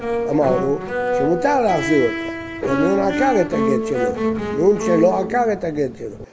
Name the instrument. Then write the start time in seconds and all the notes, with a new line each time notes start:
double bass
0.00 A#3
0.45 F#3
0.87 B3
1.67 E4
2.66 C#4
3.08 D4
3.51 A3
3.93 B3
4.15 A3
4.37 G#3
4.80 A3